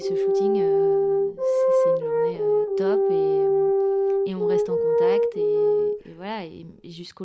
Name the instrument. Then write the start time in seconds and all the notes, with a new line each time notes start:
horn
0.00 G4
1.37 C5
2.01 A#4
2.35 G#4
2.66 G4
4.36 G#4
4.67 A#4
5.33 G#4